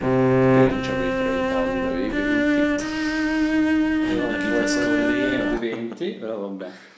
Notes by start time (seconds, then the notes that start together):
0.02 C3
0.70 C4
2.12 D4
2.79 D#4
4.17 D4